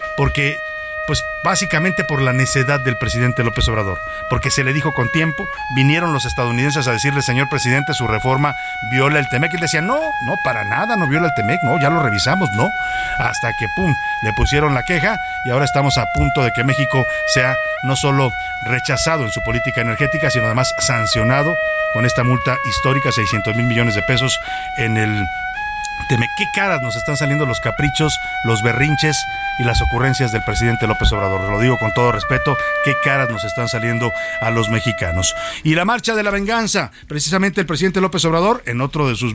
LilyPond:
\new Staff \with { instrumentName = "trumpet" } { \time 4/4 \tempo 4 = 54 dis''1 | cis''4 gis''2 fis''4~ | fis''4 gis''4 f''4 fis''4 | gis''4 fis''4 f''4 dis''4 |
fis''4 e''4 dis''8 e''8 dis''4 | cis''4 e''4 fis''4 gis''4 | e''4 fis''4 g''4 fis''4 | e''4 d''4 e''2 | }